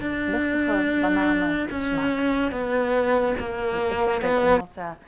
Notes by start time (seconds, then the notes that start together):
0.00 D4
1.70 C#4
2.51 B3
3.39 A#3
4.21 B3